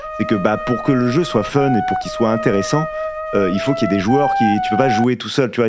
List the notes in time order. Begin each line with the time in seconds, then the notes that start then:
0.00 D#5
1.52 F#5
2.03 D#5
3.53 E5
4.06 G5
4.54 F#5